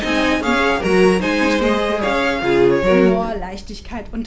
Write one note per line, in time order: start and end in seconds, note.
0.00 0.40 C4
0.00 0.42 D#4
0.00 0.40 D#5
0.00 0.42 G#5
0.40 0.80 C#4
0.40 0.82 G#4
0.40 0.80 C#5
0.40 0.82 F5
0.80 1.21 F#3
0.80 1.19 F#4
0.80 1.19 A#4
0.80 1.21 A#5
1.19 2.01 G#3
1.19 1.59 D#4
1.19 1.99 C5
1.19 1.61 G#5
1.61 2.41 G#4
1.61 2.01 D#5
2.00 2.42 C#4
2.00 2.40 C#5
2.00 2.70 F5
2.42 2.82 C#3
2.42 2.82 F4
2.42 2.83 G#4
2.70 3.20 C#5
2.82 3.22 F#3
2.82 3.26 F#4
2.82 3.25 A#4